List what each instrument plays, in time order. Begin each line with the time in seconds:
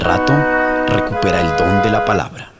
0.00 bassoon B3, clarinet D#4, oboe F#4, flute D#5
1.07 bassoon G#3, clarinet G#4, oboe B4, flute F5